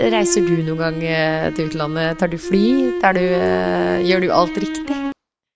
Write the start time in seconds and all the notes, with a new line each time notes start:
0.00 F4
0.59 D#4
2.42 F4
3.05 F#4
3.64 F4
4.25 D#4
4.85 C#4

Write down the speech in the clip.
Reiser du noen gang eh, til utlandet? Tar du fly? Tar du, eh, gjør du alt riktig?